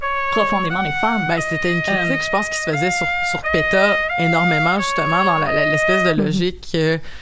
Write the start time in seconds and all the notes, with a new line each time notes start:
0.01 C#5
0.69 F#5
1.36 D#5
2.72 F5
3.43 D#5
4.09 F5
4.77 C#5
5.46 D#5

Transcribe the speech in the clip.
profondément les femmes Ben, c'était une critique, Euh, je pense, qui se faisait sur, sur PETA énormément, justement, dans l'espèce de logique que,